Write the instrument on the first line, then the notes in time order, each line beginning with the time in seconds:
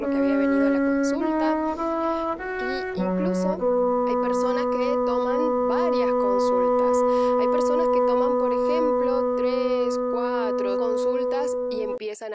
bassoon
0.00 C#4
1.18 D#4
1.76 E4
2.38 F#4
2.96 F#3
3.57 B3